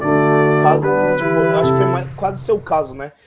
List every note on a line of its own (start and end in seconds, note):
0.00 0.81 D3
0.00 0.82 A3
0.00 0.81 F#4
0.00 0.80 D5
0.81 1.01 G3
0.81 1.19 B3
0.81 1.20 D4
0.81 1.61 B4
1.01 1.20 F#3
1.19 1.60 E3
1.19 1.99 E4
1.19 2.00 G4
1.61 2.02 C3
1.61 2.01 A4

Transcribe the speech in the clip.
fala, tipo, eu acho que foi mais, quase seu caso, né?